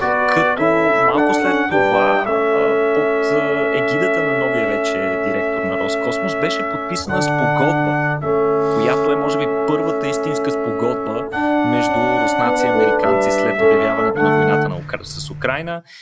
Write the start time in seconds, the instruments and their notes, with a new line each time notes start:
0.00 tuba B3, trombone F#4, horn B4, trumpet D5
0.56 tuba C#4, trombone E4, horn A4, trumpet E5
1.12 tuba D4, trombone D4, trumpet F#5
1.41 trombone C#4
1.69 tuba G3, trombone D4, horn B4, trumpet G5
2.24 tuba A3, trombone C#4, horn A4, trumpet E5
7.08 tuba D3, trombone D4, trumpet F#5
8.20 tuba A3, trombone C#4, trumpet E5
11.31 trombone D4, tuba D4, trumpet F#5
11.87 tuba C#4
12.43 tuba B3, horn B4
12.74 tuba A3
13.01 tuba G3, trumpet E5
13.57 tuba A3, trombone C#4, horn A4
14.14 tuba D3, trombone A3, trumpet F#5